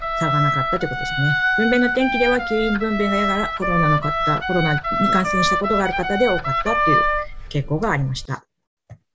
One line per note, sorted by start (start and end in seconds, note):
0.00 0.79 E5
0.79 1.98 F#5
1.98 2.38 G5
2.38 2.78 F5
2.79 3.60 E5
3.61 4.01 D5
4.01 4.40 E5
4.40 4.80 F#5
4.83 5.23 E5
5.23 5.63 D5
5.63 5.83 E5
5.84 5.92 F#5
5.92 6.02 G5
6.02 6.42 F#5
6.43 6.63 E5
6.64 7.24 D5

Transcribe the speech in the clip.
差がなかったということですね。分娩の天気では、吸引分娩がやがらコロナの方、コロナに感染したことがある方で多かったという傾向がありました。